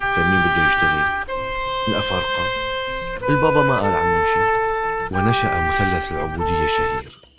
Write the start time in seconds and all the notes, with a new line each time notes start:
0.00 G4
1.28 C5
3.21 B4
3.82 A4
5.12 G4
6.38 A4